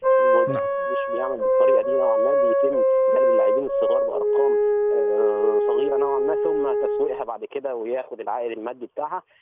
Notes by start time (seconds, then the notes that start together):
0.02 C5
0.47 C#5
1.39 C5
1.82 C#5
2.73 C5
3.65 C#5
4.11 G#4